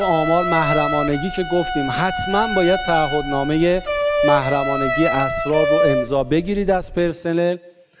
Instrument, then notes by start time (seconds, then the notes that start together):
violin
0.00 E5
1.12 F#5
3.86 D5
4.41 E5
5.52 D5